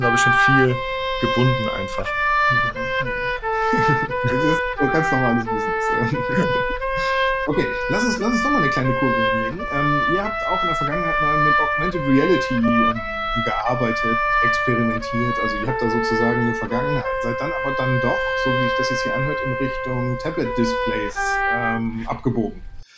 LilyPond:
\new Staff \with { instrumentName = "oboe" } { \time 4/4 \tempo 4 = 88 g'4 c''2 d''4 | c''8 b'8 a'4 b'4 g'4 | a'4 b'4 c''4 b'4 | d''4 c''4 d''4 e''4 |
d''4. c''4 d''8 e''4 | d''2 cis''4 a'4~ | a'8 b'8 c''2.~ | c''2 b'4 g'4 | }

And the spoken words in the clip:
glaube ich, schon viel gebunden einfach. Ja, ja. das ist so ganz normales Business. Okay, lass uns, lass uns doch mal eine kleine Kurve hinlegen. Ähm, ihr habt auch in der Vergangenheit mal mit Augmented Reality ähm, gearbeitet, experimentiert. Also ihr habt da sozusagen eine Vergangenheit. Seid dann aber dann doch, so wie sich das jetzt hier anhört, in Richtung Tablet-Displays ähm, abgebogen.